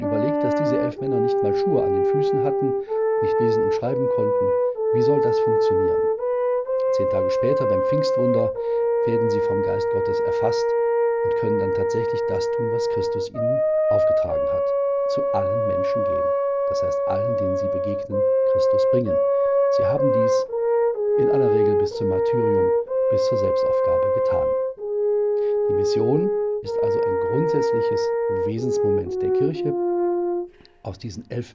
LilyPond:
\new Staff \with { instrumentName = "horn" } { \time 4/4 \tempo 4 = 63 d'4 g'2 a'4 | b'4 a'4. b'8 c''4~ | c''4 ais'2.~ | ais'2 dis''4 cis''4~ |
cis''2. c''4 | cis''4 c''8 ais'8 gis'4 ais'4 | c''2 gis'2 | ais'2 gis'8 fis'8 f'4 | }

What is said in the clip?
überlegt, dass diese elf Männer nicht mal Schuhe an den Füßen hatten, nicht lesen und schreiben konnten. Wie soll das funktionieren? Zehn Tage später, beim Pfingstwunder, werden sie vom Geist Gottes erfasst und können dann tatsächlich das tun, was Christus ihnen aufgetragen hat. Zu allen Menschen gehen. Das heißt, allen, denen sie begegnen, Christus bringen. Sie haben dies in aller Regel bis zum Martyrium, bis zur Selbstaufgabe getan. Die Mission ist also ein grundsätzliches Wesensmoment der Kirche. Aus diesen elf